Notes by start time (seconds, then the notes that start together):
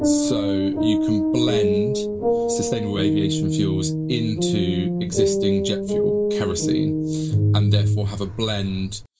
0.00 D4
0.76 D#4
1.46 G#3
2.22 A#3
2.94 D#3
4.36 F3
5.15 G3
5.87 G#3
6.59 D#3
7.31 G#2